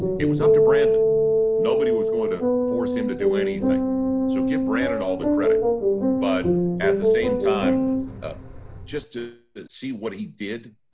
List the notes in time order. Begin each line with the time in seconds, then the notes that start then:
0.00 F#3
0.18 D3
0.40 A3
2.40 B3
3.19 G3
3.61 C4
4.80 C#4
5.22 D4
5.42 A3
5.61 A#3
5.81 G3
6.01 C4
6.43 F3
6.81 G3
7.01 A3
7.22 B3
7.41 G3
7.62 C4